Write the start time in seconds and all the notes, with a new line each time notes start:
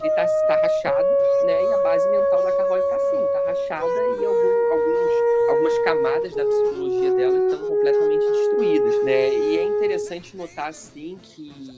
0.00 D#5
0.84 C#5
3.78 B4
4.18 A#4
6.31 G#4
6.74 F#4
7.59 G#4